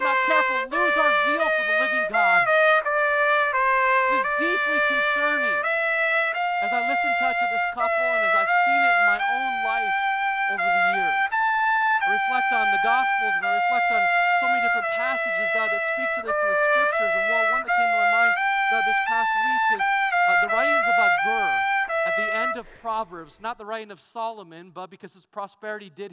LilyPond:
\new Staff \with { instrumentName = "trumpet" } { \time 4/4 \tempo 4 = 85 c''4 d''4 dis''4 f''8 dis''8 | d''4 c''4 d''2 | e''4 f''2 e''4 | f''4 g''2 f''8 g''8 |
a''4 g''2 f''4~ | f''4 e''2 d''4 | e''4 f''4 g''4 a''4 | g''8 f''8 e''8 f''8 g''4 e''4 | }